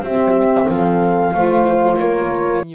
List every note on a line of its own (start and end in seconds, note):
0.00 0.65 C4
0.00 1.34 C4
0.00 0.68 G4
0.00 0.69 E5
0.69 1.33 F3
0.69 1.35 A4
0.69 1.98 F5
1.33 1.99 A3
1.33 2.63 F4
1.33 2.00 C5
1.98 2.63 A#3
1.98 2.63 A#4
1.98 2.63 C#5